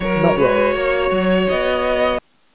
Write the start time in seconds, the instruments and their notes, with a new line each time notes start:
0.00 cello F#3, viola F#4, violin A#4 C#5
0.37 cello G#3, violin B4
0.73 cello A#3, violin C#5
1.10 cello F#3
1.48 cello B3, violin D#5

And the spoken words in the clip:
not Rob.